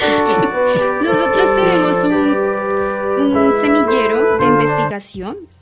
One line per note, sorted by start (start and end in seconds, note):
0.00 0.27 D4
0.00 0.78 F#4
0.00 0.52 A4
0.00 3.30 D5
0.27 0.52 C#4
0.52 1.04 B3
0.52 1.05 B4
0.80 1.06 G4
1.04 1.31 A3
1.04 2.10 A4
1.04 2.12 C5
1.33 1.60 G3
1.60 2.09 F3
2.09 3.29 G3
2.09 3.29 G4
2.09 3.84 B4
3.33 3.84 G#3
3.33 4.39 E4
3.33 3.87 E5
3.84 4.37 A3
3.84 4.91 A4
3.84 4.12 C5
4.12 4.38 B4
4.38 4.91 D3
4.38 4.66 F4
4.38 4.91 C5
4.66 4.91 D4